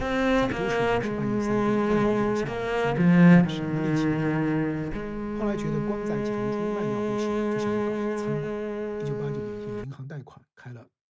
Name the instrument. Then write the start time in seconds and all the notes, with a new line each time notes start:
cello
0.00 C4
0.51 A#3
1.01 G#3
2.46 A#3
2.97 F3
3.44 D#3
4.93 G#3